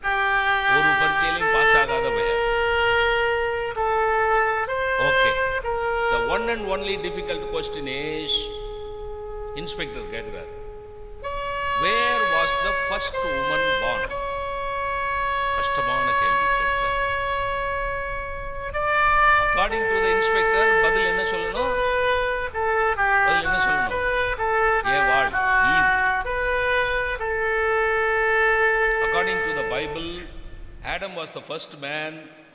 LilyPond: \new Staff \with { instrumentName = "oboe" } { \time 4/4 \tempo 4 = 64 g'4. a'8 ais'2 | a'4 c''4 ais'4 gis'4~ | gis'1 | cis''2 c''4 cis''4~ |
cis''1 | d''4 a'2 b'4 | a'8 g'8 fis'8 b'8 a'8 g'8 fis'4 | b'4 a'2. | }